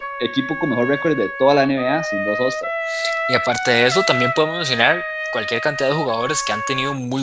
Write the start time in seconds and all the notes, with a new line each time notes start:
0.00 C#5
1.76 D#5
2.62 E5
3.49 F#5
3.91 E5
4.33 D#5
6.08 C#5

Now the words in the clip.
equipo con mejor récord de toda la NBA sin dos All-Stars. Y aparte de eso, también podemos mencionar cualquier cantidad de jugadores que han tenido muy